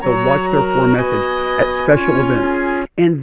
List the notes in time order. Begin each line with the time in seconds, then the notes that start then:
0.00 F#3 F#4 C#5 A#5
0.53 A#4
0.96 B3 D#5 G#5
1.89 C#4 F4 C#5
2.40 G#4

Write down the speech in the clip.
the Watch Therefore message at special events. And